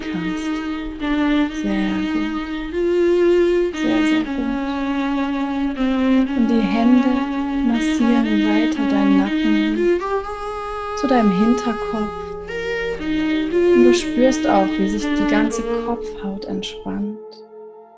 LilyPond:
\new Staff \with { instrumentName = "viola" } { \time 4/4 \tempo 4 = 120 dis'2 d'4 dis'4~ | dis'4. f'2 dis'8~ | dis'8 cis'2. c'8~ | c'8 cis'2. dis'8 |
cis'8 dis'4 cis'4 dis'4 f'8 | g'8 gis'2.~ gis'8~ | gis'4 ais'4 dis'4 f'4 | dis'2 d'4 ais4 | }